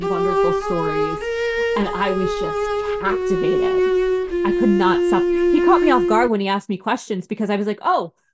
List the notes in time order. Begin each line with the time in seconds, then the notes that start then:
0.01 G4
0.61 G#4
1.21 A#4
1.85 G#4
3.05 F#4
4.30 F4